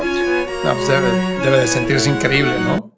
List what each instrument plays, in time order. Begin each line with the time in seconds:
0.00 cello C#4, viola F4, violin C#5 G#5
0.24 cello B3
0.45 cello A#3, viola F#4, violin A#5
0.71 cello G#3
0.94 cello F#3
1.36 cello C#4, viola E4, violin G#5
1.62 cello B3
1.85 cello A3, violin F#5
2.10 cello G#3
2.34 cello A3, viola D#4, violin F#4
2.57 cello F#3